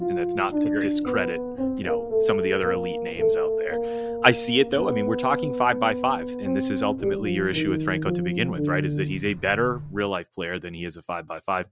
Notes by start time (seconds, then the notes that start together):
0.00 F4
0.52 D4
1.05 B3
1.57 C4
1.86 A#3
2.10 A3
2.63 A#3
3.17 A3
3.69 A#3
4.75 B3
6.44 C4
7.01 G3
7.23 F3
7.52 D#3
8.05 F3
8.54 D3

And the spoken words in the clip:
And that's not to Agreed. discredit you know some of the other elite names out there. I see it though. I mean, we're talking five by five, and this is ultimately your issue with Franco to begin with, right? Is that he's a better real life player than he is a five by five